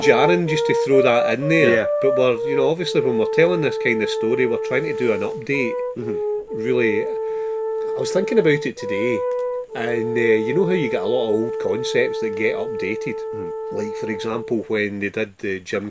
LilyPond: \new Staff \with { instrumentName = "horn" } { \time 4/4 \tempo 4 = 130 a'4 ais'4 d''4 cis''4 | d''4 ais'4 a'2~ | a'1 | b'4 gis'4 a'2~ |
a'2. b'4~ | b'4 a'2.~ | a'1~ | a'1 | }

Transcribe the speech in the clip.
jarring just to throw that in there. Yeah. But we're, you know, obviously when we're telling this kind of story, we're trying to do an update. Mm-hmm. Really, I was thinking about it today, And uh, you know how you get a lot of old concepts that get updated? Hmm. Like, for example, when they did the Jim